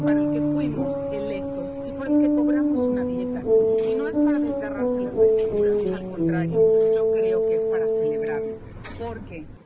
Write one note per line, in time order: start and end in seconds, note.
0.00 0.68 D4
0.76 2.06 C#4
2.06 2.74 D4
2.74 3.42 B3
3.45 4.13 A3
4.13 4.45 D4
4.45 4.77 C#4
4.77 5.11 B3
5.15 5.49 A3
5.50 5.82 G#3
5.82 6.16 F#3
6.16 6.50 E3
6.51 8.56 A3